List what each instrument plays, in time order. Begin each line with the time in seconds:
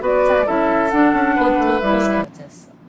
0.00 bassoon B3, clarinet F#4, oboe B4, flute D5
0.45 bassoon C#4, clarinet E4, oboe A4, flute E5
0.90 bassoon D4, clarinet D4, flute F#5
1.13 bassoon C#4
1.35 bassoon B3, oboe B4
1.58 bassoon A3
1.79 bassoon G3, clarinet E4, flute E5